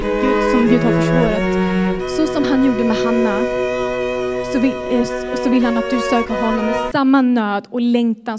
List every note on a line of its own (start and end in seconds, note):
0.00 0.63 G#3
0.00 0.66 D#4
0.00 1.33 G#4
0.00 0.66 B4
0.66 1.30 E3
0.66 1.30 E4
0.66 1.98 C#5
1.30 1.96 F#3
1.30 6.91 F#4
1.30 1.99 A#4
1.96 4.93 B2
1.96 5.60 B4
1.96 5.61 D#5
4.95 5.61 B3
5.60 6.27 A#3
5.60 6.26 C#5
5.60 6.27 C#5
6.27 6.92 B3
6.27 6.57 B4
6.27 6.92 D#5
6.57 6.90 A#4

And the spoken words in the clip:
Gud, som Gud har försvårat, så som han gjorde med Hanna, så vill, eh, så vill han att du söker honom med samma nöd och längtan